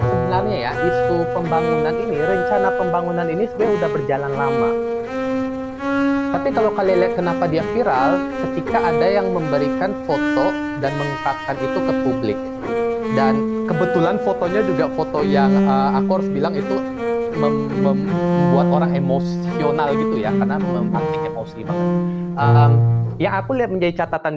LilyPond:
\new Staff \with { instrumentName = "double bass" } { \time 4/4 \tempo 4 = 83 b,4 b4 ais4 b4~ | b4 gis4 ais4 c'4 | cis'4 gis8 ais8 c'8 gis8 cis'8 c'8 | ais4 c'4 d'4 dis'4 |
c'4. ais8 a4 b4 | c'4 g2 c'8 ais8 | a8 g8 f2 ais8 a8 | g8 f8 dis4 f4 ais,4 | }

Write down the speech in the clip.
sebenarnya ya, isu pembangunan ini, rencana pembangunan ini sebenarnya udah berjalan lama. Tapi kalau kalian lihat kenapa dia viral, ketika ada yang memberikan foto dan mengungkapkan itu ke publik dan kebetulan fotonya juga foto yang uh, aku harus bilang itu mem mem membuat orang emosional gitu ya, hmm. karena hmm. memantik emosi banget. Um, yang aku lihat menjadi catatan